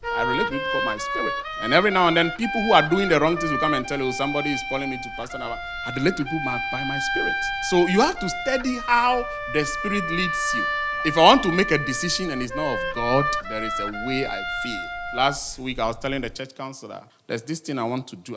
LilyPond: \new Staff \with { instrumentName = "oboe" } { \time 4/4 \tempo 4 = 125 ais'4 c''4 cis''4 dis''4 | f''4 g''4 f''8 dis''8 d''4 | g''2. f''4~ | f''4 g''2.~ |
g''4 f''4 dis''4 d''4~ | d''1~ | d''2 c''4 d''4 | e''4 f''2. | }